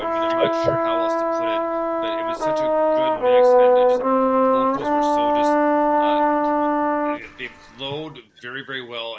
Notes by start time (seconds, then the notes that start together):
0.00 E4
2.39 D#4
3.19 B3
4.00 C4
4.80 D4